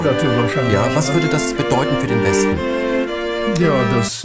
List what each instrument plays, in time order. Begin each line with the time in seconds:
0.00 cello B3, viola D4, violin G4 D5
0.51 cello C4, viola C4, violin E5
1.01 cello A3, violin F4 F5
1.55 viola A#3, cello A#3, violin D5
1.81 viola C4
2.05 cello G3, viola D4, violin G4 A#4
2.55 cello A3, viola C4, violin F4 C5
3.07 viola A#3, cello A#3, violin D5
3.59 cello G3, violin G4 E5